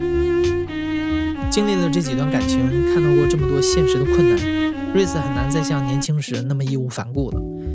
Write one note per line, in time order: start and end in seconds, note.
0.00 0.67 F4
0.68 1.34 D#4
1.34 2.02 C#4
2.03 2.70 C4
2.70 3.38 F4
3.38 4.05 F#4
4.05 4.39 F4
4.39 4.72 D#4
4.72 6.06 C#4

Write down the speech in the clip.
经历了这几段感情，看到过这么多现实的困难，瑞斯很难再像年轻时那么义无反顾了。